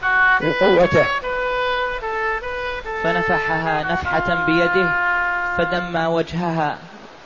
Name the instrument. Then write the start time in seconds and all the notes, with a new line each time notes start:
oboe
0.01 F#4
0.40 B4
0.81 C#5
1.22 B4
2.01 A4
2.41 B4
2.84 A4
3.64 G#4
3.82 F#4
4.04 F4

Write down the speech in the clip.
من قوته. فنفحها نفحة بيده فدمى وجهها.